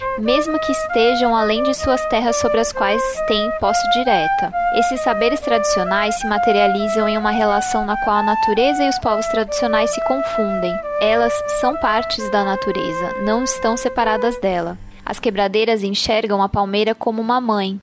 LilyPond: \new Staff \with { instrumentName = "flute" } { \time 4/4 \tempo 4 = 133 c''8 d''8 dis''4 f''4 dis''8 d''8 | dis''4 d''4 c''4 dis''4 | f''4 g''4 f''4 dis''4 | d''4 e''8 f''16 g''16 f''4 e''4 |
fis''4. g''8 a''4 fis''4 | e''4 d''4 e''2 | d''2 e''4 c''4~ | c''2. b'4 | }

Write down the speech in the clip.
mesmo que estejam além de suas terras sobre as quais têm posse direta. Esses saberes tradicionais se materializam em uma relação na qual a natureza e os povos tradicionais se confundem. Elas são partes da natureza, não estão separadas dela. As quebradeiras enxergam a palmeira como uma mãe.